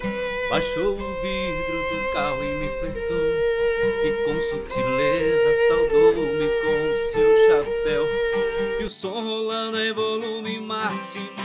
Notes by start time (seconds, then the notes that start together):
0.00 B4
0.99 C5
2.95 A#4
4.70 C5
5.19 A#4
5.90 A4
6.16 A#4
7.13 A4
7.65 A#4